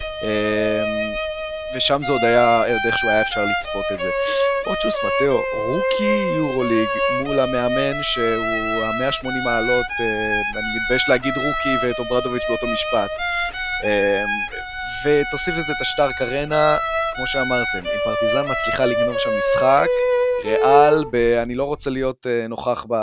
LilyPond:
\new Staff \with { instrumentName = "violin" } { \time 4/4 \tempo 4 = 91 dis''2. f''4 | g''4 f''8 dis''8 cis''4 dis''8 cis''8 | c''2 cis''4 dis''4 | e''2 fis''4 gis''4 |
fis''4 e''4 dis''2 | f''8 fis''8 gis''4 fis''2~ | fis''4 e''4 fis''4 d''4 | e''8 d''8 cis''4 b'4 a'4 | }